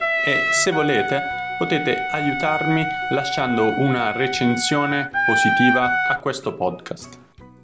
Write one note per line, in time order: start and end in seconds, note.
0.00 0.69 E5
0.70 5.11 F#5
5.12 5.81 G5
5.81 6.16 F#5